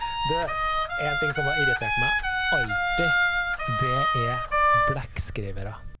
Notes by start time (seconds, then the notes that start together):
0.00 A#5
0.47 D#5
0.88 F5
1.35 F#5
1.80 G#5
2.22 F#5
2.68 F5
3.58 D#5
4.50 D5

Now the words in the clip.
du, en ting som har irritert meg alltid, det er blekkskrivere.